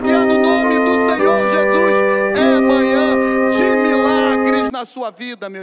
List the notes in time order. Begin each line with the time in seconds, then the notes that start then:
0.00 C4 D#4 G4 D#5
0.61 F4 A4
1.15 G3 G4 B4 D5
2.37 C4 C5 D#5
3.53 G#4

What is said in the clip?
que há no nome do Senhor Jesus, é manhã de milagres na sua vida, meu